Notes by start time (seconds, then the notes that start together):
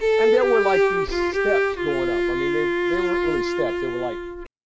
0.00 A4
0.41 G4
1.11 F4
1.33 G4
1.76 F4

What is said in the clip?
and there were like these steps going up. I mean, they they weren't really steps; they were like